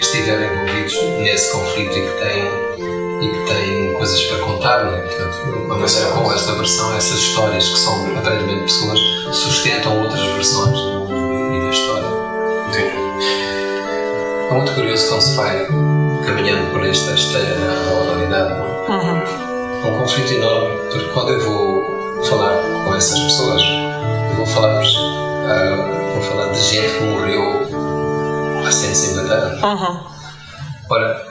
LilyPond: <<
  \new Staff \with { instrumentName = "trumpet" } { \time 4/4 \tempo 4 = 65 d''4 f''4 d''4 c''4~ | c''4 d''4 c''2~ | c''2 d''2 | e''4 d''4 c''8 b'8 e''4~ |
e''4 d''2. | e''4 d''2 cis''4 | d''4 fis''4 e''4 d''4 | e''2 d''2 | }
  \new Staff \with { instrumentName = "horn" } { \time 4/4 ais'4 c''4. ais'8 a'4 | c''4. ais'4. a'4~ | a'2. g'4~ | g'4 a'4 g'4 b'4 |
a'8 g'8 fis'2 a'4 | ais'4 b'2 a'4~ | a'2~ a'8. g'16 fis'4 | b'4 a'8 g'8 fis'2 | }
  \new Staff \with { instrumentName = "trombone" } { \time 4/4 g'4 f'2.~ | f'1~ | f'2 d'2 | c'4 a4 d'2 |
cis'4 a2 fis'4~ | fis'2 e'2 | a4 d'4. cis'8 d'4~ | d'4 cis'4 a2 | }
  \new Staff \with { instrumentName = "tuba" } { \time 4/4 g4 a4 ais4 f4 | a4 ais4 f2~ | f2 fis4 b4 | c'4 fis4 g4 gis4 |
a4 d2 d'4 | cis'4 b4 gis4 a8 g8 | fis8 e8 d4 a,4 d4 | g4 a4 d2 | }
>>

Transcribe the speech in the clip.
estiveram envolvidos nesse conflito e que têm e que têm coisas para contar, não é? Portanto, a maneira como esta versão, essas histórias que são aparentemente pessoas, sustentam outras versões do mundo e, e da história. Entendi. É muito curioso quando se vai caminhando por esta esteira da oralidade, não é? Uhum. É um conflito enorme, porque quando eu vou falar com essas pessoas, eu vou falar, uh, vou falar de gente que morreu há 150 anos. Uhum Ora,